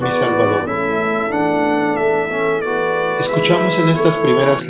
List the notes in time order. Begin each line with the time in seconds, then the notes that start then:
0.00 B3 F#4 B4 D5
0.64 C#4 E4 A4 E5
1.29 D4 F#5
1.96 A3 E5
2.30 C#4
2.61 F#4 B4 D5
3.27 G#3 E4 E5
3.95 A3 A4 C#5